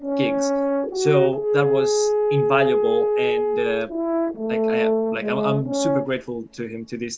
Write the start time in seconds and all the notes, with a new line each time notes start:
0.00 C#4
0.90 F#4
1.32 G#4
3.89 E4
4.34 A3
5.20 G#3
5.63 C#4